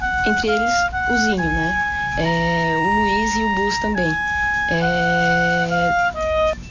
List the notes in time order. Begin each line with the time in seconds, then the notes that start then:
0.00 F#5
0.47 F5
0.91 F#5
1.37 G#5
2.24 A#5
3.94 G#5
4.81 F#5
5.68 F5
6.13 D#5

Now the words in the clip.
Entre eles, o Zinho, né? É, o Luiz e o Bus também. É,